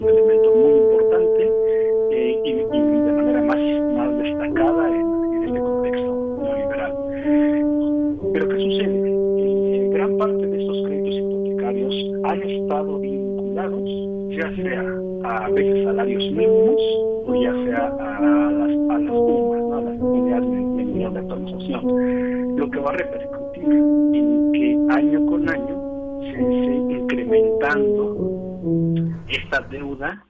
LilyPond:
\new Staff \with { instrumentName = "tuba" } { \time 4/4 \tempo 4 = 66 a2. d'4~ | d'4 e'4 b4 cis'4 | d'4 g2.~ | g1 |
fis4 g4 a4 b8 cis'8 | d'4 ais4 b4 fis4 | b4 cis'4 d'2 | cis'4 b4 a8 gis8 fis8 e8 | }